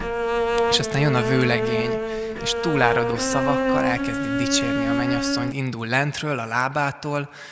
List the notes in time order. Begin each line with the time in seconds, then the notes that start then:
0.00 A#3
0.78 A3
2.37 A#3
3.17 C4
3.95 C#4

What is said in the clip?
és aztán jön a vőlegény, és túláradó szavakkal elkezdi dicsérni a menyasszonyt, indul lentről, a lábától,